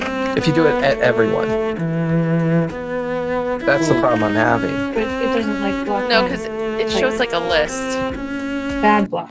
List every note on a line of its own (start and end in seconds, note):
0.00 0.38 C4
0.38 0.83 B3
0.85 1.76 A3
1.78 2.69 E3
2.71 3.60 B3
3.60 4.06 E4
4.06 4.47 D#4
4.47 4.93 C#4
4.98 5.41 C4
5.41 5.86 C#4
5.86 6.31 B3
6.31 7.20 A3
7.20 7.66 A#3
7.67 8.13 C4
8.15 9.06 C#4